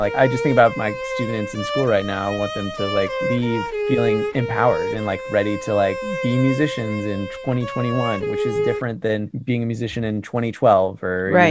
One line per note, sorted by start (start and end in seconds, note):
0.02 0.64 A#4
0.64 1.54 C5
1.54 1.85 D5
1.86 2.77 D#5
2.77 3.07 D5
3.07 3.38 C5
3.41 3.71 A#4
3.71 4.33 G#4
4.34 4.96 A#4
4.97 7.59 C5
7.60 8.20 C#5
8.20 8.81 G#4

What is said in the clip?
Like i just think about my students in school right now i want them to like leave feeling empowered and like ready to like be musicians in 2021 which is different than being a musician in 2012 or right.